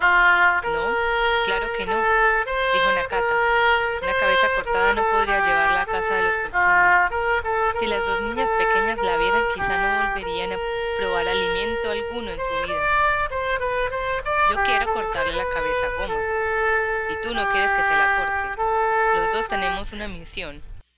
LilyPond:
\new Staff \with { instrumentName = "oboe" } { \time 4/4 \tempo 4 = 97 f'4 ais'2 a'4 | c''4 ais'4. c''4 ais'8 | a'8 g'4 a'4 f'4 ais'8 | a'8 ais'4 a'4 ais'4 g'8~ |
g'8 ais'2.~ ais'8 | c''8 d''4 c''8 b'8 c''8 d''8 g'8 | a'8 c''16 b'4~ b'16 a'2 | g'2 a'4. g'8 | }